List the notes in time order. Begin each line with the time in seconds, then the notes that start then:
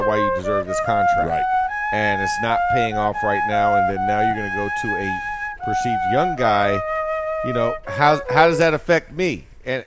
0.00 C5
0.43 D5
0.66 D#5
0.84 F5
1.26 F#5
1.68 G#5
2.48 F5
2.89 F#5
3.13 G#5
3.51 F5
3.94 F#5
4.34 G#5
5.59 F#5
6.36 D#5
7.85 C#5
8.25 B4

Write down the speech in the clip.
why you deserve this contract, right? And it's not paying off right now, and then now you're going to go to a perceived young guy. You know how how does that affect me? And